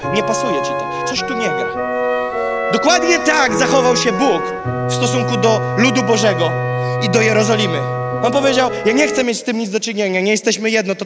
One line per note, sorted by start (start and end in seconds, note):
0.00 1.14 C#3
0.00 1.16 F4
0.00 0.87 C#5
0.00 1.15 G#5
0.87 1.16 B4
1.14 1.72 F#3
1.14 3.47 F#4
1.14 1.75 A#4
1.14 1.75 F#5
1.73 2.31 B3
1.73 2.33 B4
1.73 2.31 D#5
2.31 2.87 A#3
2.31 2.91 C#5
2.31 2.88 E5
2.87 3.45 B3
2.87 4.06 B4
2.87 3.47 D#5
3.47 4.04 E3
3.47 4.07 G#4
3.47 4.62 C#5
4.04 4.62 F#3
4.04 8.68 F#4
4.04 4.62 A#4
4.62 8.10 B2
4.62 9.24 B4
4.62 8.68 D#5
8.11 8.39 B3
8.41 8.67 A#3
8.67 9.24 G#3
8.67 9.24 G#4
8.67 9.24 E5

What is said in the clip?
Nie pasuje ci to. Coś tu nie gra. Dokładnie tak zachował się Bóg w stosunku do ludu Bożego i do Jerozolimy. On powiedział: Ja nie chcę mieć z tym nic do czynienia, nie jesteśmy jedno, to